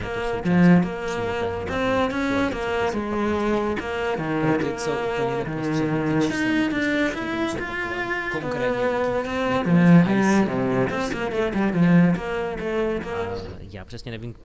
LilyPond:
\new Staff \with { instrumentName = "cello" } { \time 4/4 \tempo 4 = 143 ais4 f4 ais2 | c'4 cis'4 ais4 gis4~ | gis4 ais4 dis4 ais4~ | ais4 dis2 dis'4 |
d'4 e'4 f'2 | b2 c'4 f4 | g4 c4 c'8 ais8 a8 g8 | f4 ais4 a4 ais4 | }